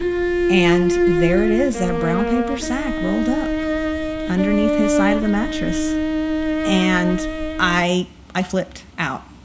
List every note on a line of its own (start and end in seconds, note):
0.00 1.73 F4
1.73 2.60 A#3
2.61 4.35 D#4
4.36 5.21 D4
5.21 7.82 D#4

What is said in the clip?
And there it is, that brown paper sack rolled up underneath his side of the mattress. And I I flipped out.